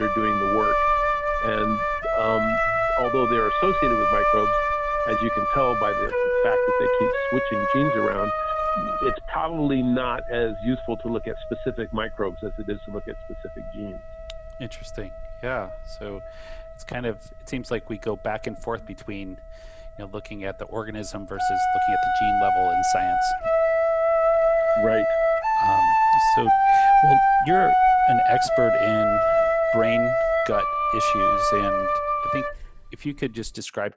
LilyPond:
\new Staff \with { instrumentName = "flute" } { \time 4/4 \tempo 4 = 59 d''2 e''4 d''4~ | d''2 b'4 cis''4 | dis''4 e''2.~ | e''1~ |
e''1~ | e''4 fis''2 e''4~ | e''4 a''4 g''4 fis''4 | e''2 d''2 | }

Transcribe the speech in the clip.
are doing the work. And um, although they are associated with microbes, as you can tell by the fact that they keep switching genes around, it's probably not as useful to look at specific microbes as it is to look at specific genes. Interesting. Yeah. So it's kind of it seems like we go back and forth between you know looking at the organism versus looking at the gene level in science. Right. Um, so, well, you're an expert in brain gut issues, and I think if you could just describe